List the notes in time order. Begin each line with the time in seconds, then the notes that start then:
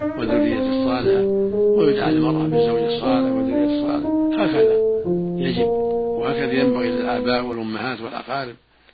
0.00 D#4
0.28 D4
0.50 C4
1.03 G3
1.51 G#3
2.02 D#3
2.51 A#3
3.04 C4
3.51 D4
4.03 D#4
4.53 A3
5.04 F3
5.56 A#3
6.55 B3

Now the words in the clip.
والذرية الصالحة. ويدعى للمرأة بالزوج الصالح والذرية الصالحة. هكذا يجب وهكذا ينبغي للآباء والأمهات والأقارب